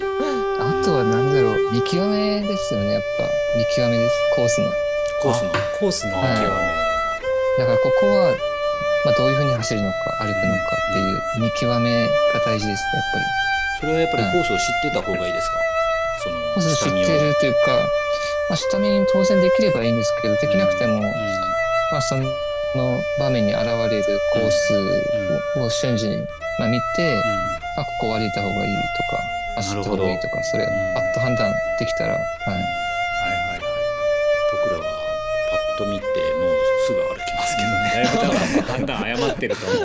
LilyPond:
\new Staff \with { instrumentName = "violin" } { \time 4/4 \tempo 4 = 50 g'2 d''2~ | d''4 e''4 c''4 d''4 | e''4. d''4 g''4 f''8~ | f''8 e''4 d''2 c''8~ |
c''8 d''4 e''4 d''4.~ | d''2 e''4 f''4~ | f''4 e''2 f''4 | d''4 dis''4 c''4 f''4 | }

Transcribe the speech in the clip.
あとは何だろう、見極めですよね、やっぱ。見極めです、コースの。コースの。あコースの見はい。極め、だからここは、まあ、どういうふうに走るのか、歩くのかっていう見極めが大事ですね、やっぱり。それはやっぱりコースを知ってた方がいいですか、そのコース知ってるというか、まあ、下見当然できればいいんですけど、できなくても、うん。まあ、その場面に現れるコースを瞬時に、まあ、見て、うん。あ、ここ歩いた方がいいとか、走った方がいいとか、それパッと判断できたら、はい。うん。はいはいはい。僕らはパッと見てもうすぐ歩きますけどね、だいぶ多分判断誤ってると思う。